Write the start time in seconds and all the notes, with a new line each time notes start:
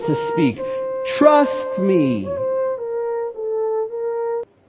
0.00 A#4
0.56 C5
2.23 C#5
2.36 C5
2.78 A#4
3.35 A4
3.89 A#4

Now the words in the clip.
to speak. Trust me.